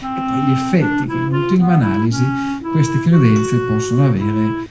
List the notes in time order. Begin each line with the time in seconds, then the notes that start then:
0.01 C4
0.79 D4
1.06 E4
1.30 F4
1.58 B3
1.81 E4
2.08 C#4
2.60 E4
3.09 F#4
4.17 E4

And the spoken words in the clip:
e poi gli effetti che in ultima analisi queste credenze possono avere